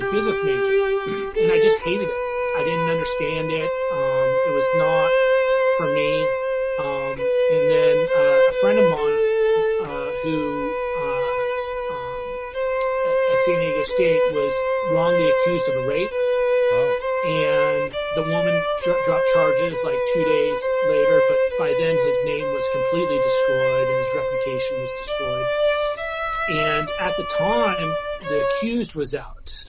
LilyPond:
\new Staff \with { instrumentName = "violin" } { \time 4/4 \tempo 4 = 67 g'4. a'8 b'2 | c''1 | b'4 c''8 b'8 a'4 b'4~ | b'2 c''4. b'8 |
c''2 b'4 c''4 | d''4 c''4 b'4 c''4 | b'4 c''2. | d''4 e''4 d''4. cis''8 | }